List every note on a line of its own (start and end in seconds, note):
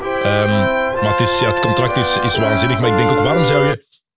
0.00 0.45 E4
0.00 0.47 G4
0.00 1.87 C5
0.00 0.96 G5
0.45 0.92 C4
0.45 0.95 E4
0.93 1.87 F4
0.93 2.33 F4
0.93 1.87 A5
1.87 2.34 B3
1.87 2.34 D5
1.87 2.80 G5
2.33 2.79 C#4
2.33 2.80 E4
2.33 2.83 E5
2.79 3.73 D4
2.79 3.28 F4
2.79 3.29 A4
2.79 3.74 F5
3.28 3.74 G4
3.28 3.74 B4